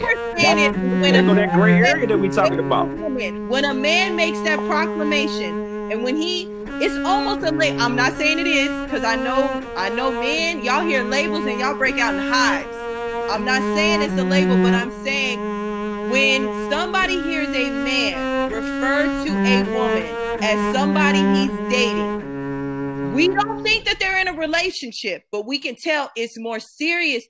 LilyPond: \new Staff \with { instrumentName = "cello" } { \time 4/4 \tempo 4 = 81 ais8 gis8 fis4 f8 cis4. | gis1~ | gis4 cis'4 cis4 cis'4 | c'4 ais4 gis2 |
cis'4 ais4 gis4 fis4 | gis2. cis'4~ | cis'8 c'8 cis'4 g8 a8 ais8 gis8 | g4 gis4 cis2 | }